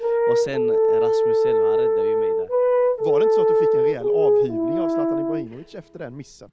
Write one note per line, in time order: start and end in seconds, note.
0.00 0.50 A#4
0.53 2.49 A4
2.49 2.98 B4
2.98 3.97 A4
4.00 4.48 G#4
4.48 5.47 E4